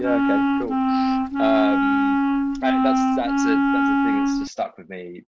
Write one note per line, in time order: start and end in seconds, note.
0.00 0.64 C#4
0.65 1.29 C4
1.31 2.58 C#4
2.58 3.22 C4
3.22 4.47 C#4